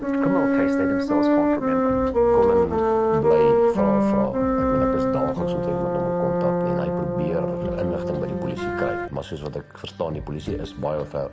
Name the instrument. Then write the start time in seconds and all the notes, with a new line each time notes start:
bassoon
0.00 C#4
1.07 D4
1.59 C4
2.13 A#3
2.69 A3
3.22 A#3
3.74 G3
4.31 C4
5.35 F3
8.55 F4